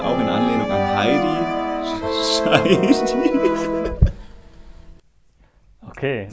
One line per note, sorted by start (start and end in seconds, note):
0.00 0.67 F3
0.00 0.66 C4
0.00 0.66 G#4
0.00 1.98 D5
0.67 1.33 G3
0.67 1.99 B3
0.67 1.01 G4
1.02 1.34 F4
1.34 1.99 G#3
1.34 2.66 E4
1.99 3.30 A3
1.99 2.65 A3
1.99 2.97 C5
2.68 3.34 D#3
2.68 3.30 F#4
2.97 3.96 B4
3.30 4.00 E3
3.30 3.96 G#3
3.30 3.96 E4